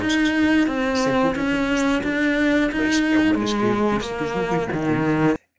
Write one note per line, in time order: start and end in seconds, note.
0.00 0.67 D#4
0.67 1.35 C4
1.35 2.02 C#4
2.03 2.70 D4
2.72 3.35 D#4
3.35 4.00 G#3
4.00 4.68 A#3
4.72 5.36 D#3